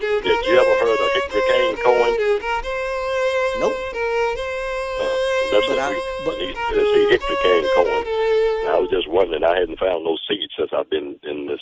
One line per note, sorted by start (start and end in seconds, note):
0.00 0.22 G#4
0.23 0.42 A#4
0.42 0.85 C5
0.85 1.28 C#5
1.30 1.74 C5
1.76 2.18 A#4
2.18 2.40 G#4
2.41 2.62 A#4
2.63 3.93 C5
3.93 4.35 A#4
4.35 6.53 C5
6.55 6.73 A#4
6.73 7.16 G#4
7.20 7.62 C#5
7.62 7.84 C5
7.84 8.04 A#4
8.04 8.91 A4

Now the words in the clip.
Did you ever heard of hickory cane corn? Nope. Uh, well, that's But what I- we in East Tennessee, hickory cane corn. And I was just wondering, I hadn't found no seeds since I've been in the